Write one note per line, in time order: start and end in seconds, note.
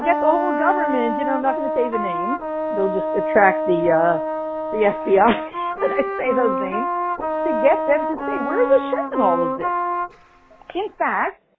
0.00 1.44 D4
1.44 1.92 D#4
1.92 2.40 F4
2.40 5.52 D#4
5.52 5.76 F4
5.77 6.24 G4
6.24 6.71 C4
6.71 7.19 F4
7.20 8.16 D#4
8.19 9.11 C#4
9.11 9.59 C4
9.61 10.09 F4